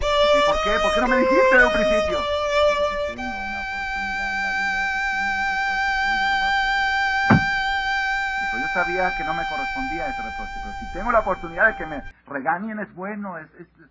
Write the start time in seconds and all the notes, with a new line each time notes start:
0.01 D5
0.52 D#5
1.06 C5
1.58 D#5
2.10 D5
3.17 G5